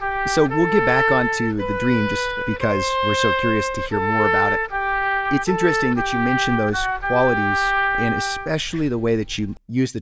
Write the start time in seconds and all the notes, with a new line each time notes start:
0.00 G4
0.49 A4
1.58 B4
2.60 C5
3.91 A4
4.70 G4
5.46 A4
5.96 G4
6.72 F#4
7.01 G4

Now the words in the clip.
So we'll get back onto the dream just because we're so curious to hear more about it. It's interesting that you mentioned those qualities and especially the way that you use the